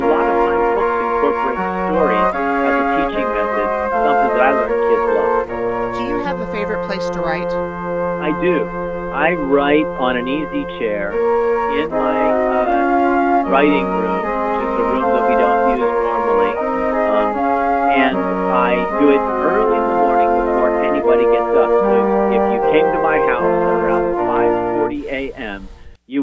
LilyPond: <<
  \new Staff \with { instrumentName = "flute" } { \time 4/4 \tempo 4 = 77 ais'4 cis''4. dis''8 f''4 | dis''4 f''8 dis''8 cis''8 c''8 cis''4 | c''1~ | c''2~ c''16 cis''4 dis''8.~ |
dis''16 f''4 dis''2 f''8.~ | f''16 cis''4 dis''4 f''4 dis''8.~ | dis''4~ dis''16 f''4 dis''8. d''4~ | d''4 c''2 ais'4 | }
  \new Staff \with { instrumentName = "flute" } { \time 4/4 f'4 ais'4. c''8 cis''4 | c''2 ais'8 a'8 ais'4 | a'1~ | a'2~ a'16 ais'4 gis'8 fis'16~ |
fis'16 f'4 ais'4 gis'8 ais'8 c''8.~ | c''16 ais'4. gis'4. ais'8.~ | ais'16 gis'8 fis'8 f'2~ f'8. | g'2 f'2 | }
  \new Staff \with { instrumentName = "trombone" } { \time 4/4 cis'4 f'4 fis'4 gis'4~ | gis'8 fis'8 f'2.~ | f'1~ | f'2.~ f'16 dis'8.~ |
dis'16 cis'2 c'4.~ c'16~ | c'16 f'4 dis'4 cis'8. c'16 cis'8.~ | cis'16 c'2~ c'8. ais4~ | ais2 a4 d'4 | }
  \new Staff \with { instrumentName = "bassoon" } { \time 4/4 ais2 fis4 cis'4 | gis4 a4 ais4 ais,4 | f1~ | f2~ f16 ais4 c'8.~ |
c'16 cis'4 fis4 gis4 a8.~ | a16 ais4 c'4 cis'4 fis8.~ | fis16 gis4 a4.~ a16 ais4 | g4 dis4 f4 ais,4 | }
>>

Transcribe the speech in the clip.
lot of my books incorporate stories as a teaching method, something that I learned kids love. Do you have a favorite place to write? I do. I write on an easy chair in my uh, writing room, which is a room that we don't use normally. Mm-hmm. Um, and I do it early in the morning before anybody gets up. So if you came to my house at around 5:40 a.m., you